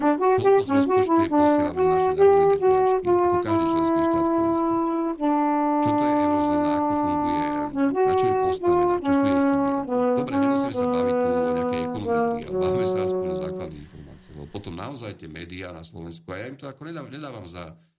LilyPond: \new Staff \with { instrumentName = "saxophone" } { \time 4/4 \tempo 4 = 140 d'8 fis'8 g'8 cis'8 fis'8 e'8 d'4 | fis'4 g'4 fis'4 f'4 | e'1 | d'1~ |
d'2 cis'8 fis'4. | f'4 cis'2 b4 | cis'4 b2. | ais4 fis2. | }